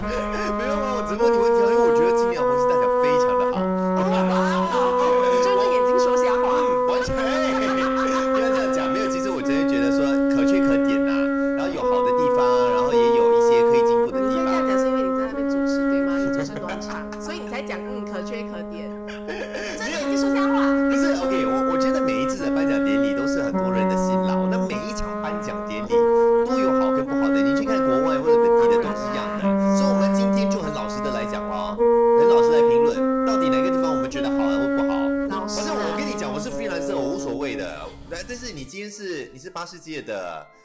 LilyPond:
\new Staff \with { instrumentName = "bassoon" } { \time 4/4 \tempo 4 = 51 gis4 ais4 b4 fis4 | b2 c'2 | cis'2 b4 ais4 | c'4 cis'4 gis2~ |
gis4 cis'4 c'4 cis'4 | fis4 gis4 ais8 c'8 cis'8 c'8 | ais8 gis8 g4 gis4 ais4 | c'4 cis'4 gis4 cis4 | }